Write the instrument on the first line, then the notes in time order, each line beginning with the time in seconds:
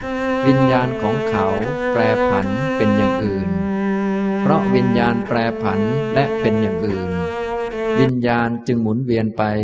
cello
0.01 C4
0.81 A3
1.63 B3
2.43 C4
3.23 G3
5.26 A3
6.93 A#3
7.71 A3